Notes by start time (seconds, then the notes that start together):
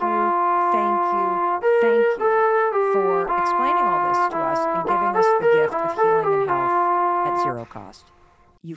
0.00 F4
1.61 A#4
2.19 A4
2.72 G4
3.28 F4
4.31 E4
4.87 F4
5.14 A4
5.41 A#4
5.71 E4
5.97 A4
6.23 G4
6.48 F4